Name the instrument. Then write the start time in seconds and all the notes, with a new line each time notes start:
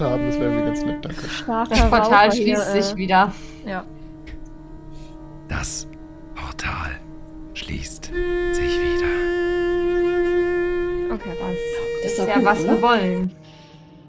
viola
0.00 D4
1.02 D#4
8.12 F4
11.20 A#4